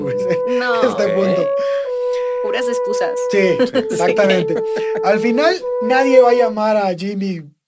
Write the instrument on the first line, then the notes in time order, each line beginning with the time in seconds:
horn
0.00 B4
0.92 C#5
1.84 B4
3.73 A4
5.60 B4